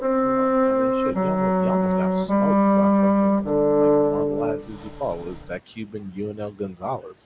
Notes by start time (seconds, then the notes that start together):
0.00 C4
1.14 F#3
2.27 G3
3.44 D3